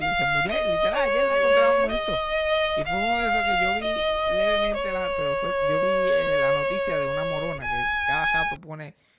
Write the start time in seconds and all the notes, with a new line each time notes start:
0.00 F5
0.50 D#5
0.94 C#5
1.88 D#5
2.85 F5
3.81 D#5
4.74 C#5
7.61 G#5